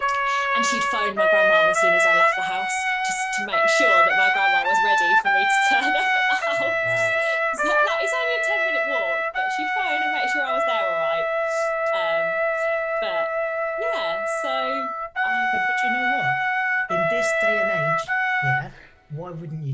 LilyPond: \new Staff \with { instrumentName = "trumpet" } { \time 4/4 \tempo 4 = 103 cis''2 dis''4 e''4 | fis''2 e''4 fis''8 g''8 | a''4 g''4 fis''4 e''4~ | e''4 d''8 e''2~ e''8 |
fis''2 e''2~ | e''1~ | e''2 fis''2~ | fis''4 e''2 fis''4 | }